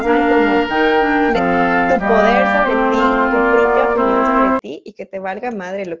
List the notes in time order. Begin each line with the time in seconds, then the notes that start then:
0.00 A#3 D4 A#4 F5
0.68 D#3 D#4 G5
1.00 D4
1.33 F3 C4 A4 F5
1.98 G3 A#3 G4 D#5
2.34 D5
2.64 A3 C4 C5
2.97 F4
3.29 A#3 D5
3.60 B3
3.95 C4 E4 C5
4.25 C4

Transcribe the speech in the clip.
Saben como tu poder sobre ti, tu propia opinión sobre ti y que te valga madre lo